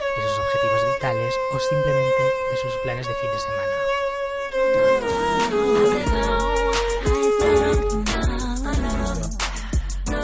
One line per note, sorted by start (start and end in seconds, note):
0.00 1.00 C#5
1.00 3.00 C5
3.03 4.51 C#5
4.51 5.00 C5
5.00 5.50 A#4
5.50 6.00 G#4
6.01 7.01 A#4
7.03 8.03 G#4